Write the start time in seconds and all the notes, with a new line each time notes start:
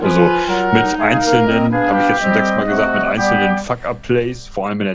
0.00 F3 F4 B4 G#5
0.47 F#3 A#4 F#5
0.78 D#4
0.98 G#3 G#4 F5
1.20 A#3 A#4
1.44 C4 D#5
1.69 B3 D4 G#4 F5
1.92 G4
2.19 G3 C4 D#5
2.66 C3 A3 F#4
3.14 G3 B3 G4 D5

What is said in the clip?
Also mit einzelnen, habe ich jetzt schon sechsmal gesagt, mit einzelnen Fuck-Up-Plays, vor allem in der